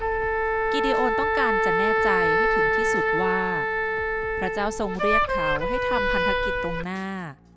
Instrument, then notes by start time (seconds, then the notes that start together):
oboe
0.00 A4
4.98 D5
5.28 C5
5.59 B4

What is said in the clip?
กิเดโอนต้องการจะแน่ใจให้ถึงที่สุดว่าพระเจ้าทรงเรียกเขาให้ทำพันธกิจตรงหน้า